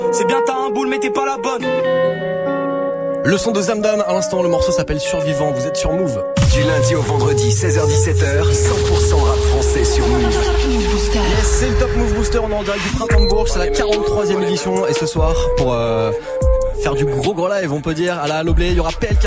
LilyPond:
\new Staff \with { instrumentName = "horn" } { \time 4/4 \tempo 4 = 111 ais'4 gis'4. ais'8 c''4 | cis''2. dis''4 | c''4 cis''2. | c''4 gis'4 a'4 gis'4~ |
gis'1~ | gis'1 | ais'4 gis'2 ais'4 | b'4 ais'4 c''4 gis'4 | }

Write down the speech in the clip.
C'est bien, t'as un boule, mais t'es pas la bonne. Le son de Zamdan, à l'instant, le morceau s'appelle Survivant. Vous êtes sur Move. Du lundi au vendredi, 16h17h, 100% rap français sur Move. Yes, c'est le Top Move Booster. On est en direct du Printemps de Bourges. C'est la 43e édition. Et ce soir, pour euh, faire du gros gros live, on peut dire, à la Loblé, il y aura PLK